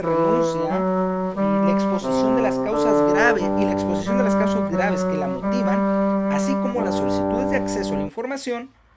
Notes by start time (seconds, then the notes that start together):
0.02 E3
0.68 F#3
1.35 G3
2.01 C3
2.70 D3
3.37 G2
4.04 G3
4.70 F#3
5.42 G3
6.74 G2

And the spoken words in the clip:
renuncia y la exposición de las causas graves y la exposición de las causas graves que la motivan, así como las solicitudes de acceso a la información,